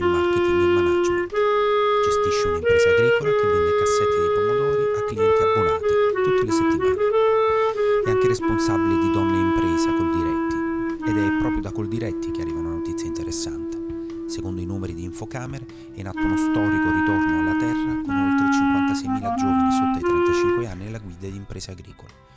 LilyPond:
\new Staff \with { instrumentName = "clarinet" } { \time 4/4 \tempo 4 = 93 f'2 gis'2 | ais'4 gis'2. | a'4 gis'8 fis'8 e'8 fis'16 gis'16 a'4 | gis'8 fis'8 e'2.~ |
e'4 dis'4 e'2~ | e'1~ | e'4 dis'2. | cis'4. c'16 ais16 c'4 f'4 | }